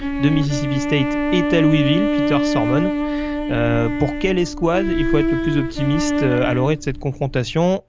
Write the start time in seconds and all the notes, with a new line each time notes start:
0.00 C#4
0.48 D4
4.72 E4
5.74 D4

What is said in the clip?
de Mississippi State est à Louisville, Peter Sormon. pour quelle escouade il faut être le plus optimiste à l'orée de cette confrontation?